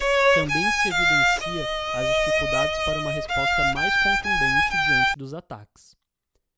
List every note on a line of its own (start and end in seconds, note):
0.00 0.46 C#5
0.48 0.91 G#5
0.91 1.37 F5
1.40 3.28 D#5
3.28 3.75 F5
3.75 4.22 G5
4.24 4.70 G#5
4.70 5.14 G5